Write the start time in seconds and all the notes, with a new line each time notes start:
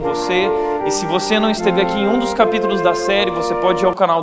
0.00 A#3 D4 F4 A#4
0.42 A3
0.79 G3 G4
1.55 F3 C4 A4 F5
1.98 G3 A#4
2.37 A3 F4 C5
3.14 A#3 A#4 D5